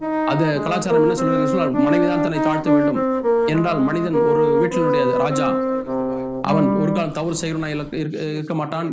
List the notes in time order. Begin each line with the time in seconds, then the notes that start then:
0.00 D#4
0.54 G#3
0.88 A#3
1.15 C4
1.72 D4
2.33 D#4
2.64 D4
2.93 C4
3.22 A#3
3.52 G#3
4.11 A#3
4.69 B3
5.28 C4
5.84 C3
6.46 G3